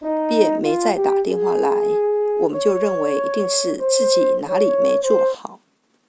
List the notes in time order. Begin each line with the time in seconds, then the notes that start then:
0.01 D#4
0.63 F4
0.94 G4
1.26 G#4
2.51 C#5
3.79 C5
4.46 C#5
5.03 C5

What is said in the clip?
便没再打电话来，我们就认为一定是自己哪里没做好。